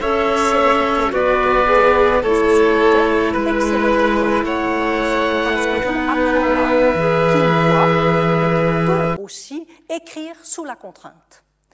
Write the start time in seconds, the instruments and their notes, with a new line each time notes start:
0.00 cello C#4, clarinet A4, violin C#5, oboe E5
1.10 cello B3, violin F#4, clarinet B4, oboe D5
1.66 violin G#4
2.22 cello A3, clarinet E4, violin A4, oboe C#5
3.32 cello G#3, oboe B4, violin B4
4.43 cello A3, violin C#5, oboe F#5
5.55 violin B4
5.83 cello B3, clarinet D#4
6.42 oboe E5
6.94 cello E3, clarinet G#4